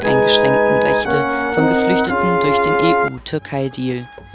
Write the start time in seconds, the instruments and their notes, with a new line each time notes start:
0.00 tuba G#3, trombone D#4, horn B4, trumpet G#5
1.05 tuba A#3, trombone C#4, horn A#4, trumpet F#5
1.56 tuba C4, trombone D#4
2.08 tuba C#4, trombone F4, horn G#4, trumpet F5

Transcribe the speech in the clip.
eingeschränkten Rechte von Geflüchteten durch den EU-Türkei-Deal.